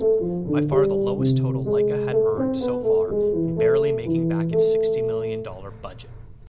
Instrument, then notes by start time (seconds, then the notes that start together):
tuba
0.00 A3
0.20 F3
0.46 D3
0.71 G3
1.17 C3
1.65 G#3
2.11 A3
2.37 C4
2.60 B3
2.83 A3
3.10 G#3
3.32 E3
3.56 A3
4.05 E3
4.51 A3